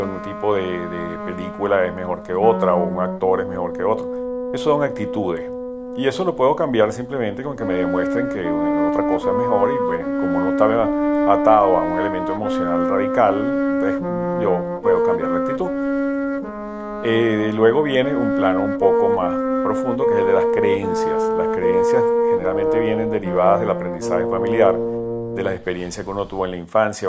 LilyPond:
\new Staff \with { instrumentName = "bassoon" } { \time 4/4 \tempo 4 = 75 gis2. fis4 | b1~ | b4. cis'4 d'4 b8~ | b8 cis'4 d'4 dis'4 c'8~ |
c'8 cis'4 f4 ais8 c'8 cis'8~ | cis'8 gis2 cis'4 ais8 | c'4 ais4 a4 ais4 | dis4 f4 ais,2 | }